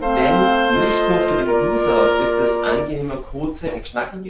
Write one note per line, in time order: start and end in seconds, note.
0.00 1.45 A3
0.00 0.71 C4
0.00 1.45 C5
0.00 0.73 F5
0.71 2.88 F4
0.71 1.45 D#5
1.45 2.90 A#3
1.45 2.91 A#4
1.45 2.94 D5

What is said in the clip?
denn nicht nur für den User ist es angenehmer, kurze und knackige